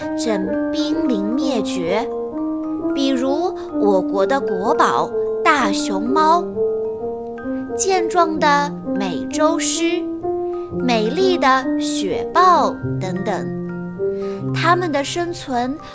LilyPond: \new Staff \with { instrumentName = "tuba" } { \time 4/4 \tempo 4 = 129 dis'4 d'4 dis'4 c'4 | ais4 dis'4 e'4 f'4 | d'4 g8 a8 ais4 a4 | d'4 g4 a4 ais4 |
c'8 ais8 a8 g8 f4 c'4 | d'4 e'4 f'4 f4 | c'4 d'4 ais8 g8 c'8 c8 | f2 g4 c4 | }